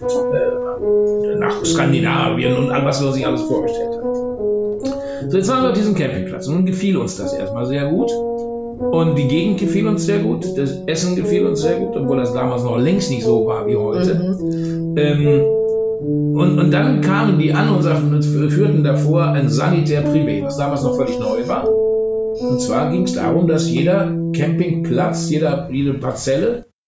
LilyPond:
\new Staff \with { instrumentName = "tuba" } { \time 4/4 \tempo 4 = 75 b4 gis4 e4 b8 cis'8 | dis'8 ais8 b8 gis8 cis'8 cis8 fis4~ | fis4 cis'4 ais4 b4 | e4 fis4 gis8 ais8 b4~ |
b8 a8 gis8 fis8 e4 a4 | d1~ | d4 d'8 cis'8 b4 a4 | b4 e2. | }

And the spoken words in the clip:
äh, nach Skandinavien und all, was wir sich alles vorgestellt haben. So, jetzt waren wir auf diesem Campingplatz. Und nun gefiel uns das erstmal sehr gut. Und die Gegend gefiel uns sehr gut. Das Essen gefiel uns sehr gut, obwohl das damals noch längst nicht so war wie heute. Mhm. Ähm, und, und dann kamen die an und sagten, und führten davor ein Sanitär Privé, was damals noch völlig neu war. Und zwar ging es darum, dass jeder Campingplatz, jeder, jede Parzelle